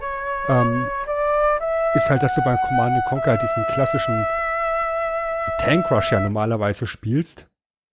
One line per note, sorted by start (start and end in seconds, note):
0.00 1.05 C#5
1.06 1.59 D5
1.59 2.12 E5
2.13 3.14 F#5
3.14 6.30 E5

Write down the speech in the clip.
ähm, ist halt, dass du bei Command and Conquer halt diesen klassischen Tank Rush ja normalerweise spielst.